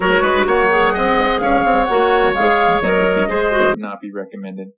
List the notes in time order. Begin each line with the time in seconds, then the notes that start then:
0.00 F#3 F#4 A#4 C#5
0.21 G#3 B4
0.46 A#3 C#5 F#5
0.69 G#4
0.93 C4 D#5
1.39 C#4 C#5 F5
1.64 C4
1.84 A#3 F#4 F#5
2.33 G#3 G#4 F5
2.81 F#3 A#4 D#5
3.28 G#3 G#4 C5
3.51 F#4